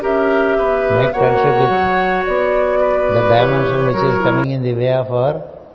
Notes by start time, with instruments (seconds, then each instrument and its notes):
0.00 bassoon C#4, clarinet G4, oboe A#4, flute E5
0.58 bassoon B3, oboe B4
1.12 bassoon A#3, clarinet F#4, oboe C#5, flute F#5
1.68 bassoon F#3
2.25 bassoon B3, flute D5
2.80 oboe B4
3.35 bassoon E3, clarinet G4, flute C#5
3.92 bassoon F#3, clarinet F#4, oboe A#4
4.19 clarinet E4